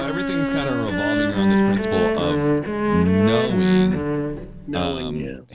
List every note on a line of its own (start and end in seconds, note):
0.00 0.87 C#4
0.89 1.33 D4
1.33 1.77 G3
1.77 2.19 A3
2.19 2.62 D3
2.66 3.06 G#3
3.06 3.49 A3
3.49 3.92 F#3
3.93 4.37 D3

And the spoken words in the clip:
everything's kind of revolving around this principle of knowing, knowing um, yeah.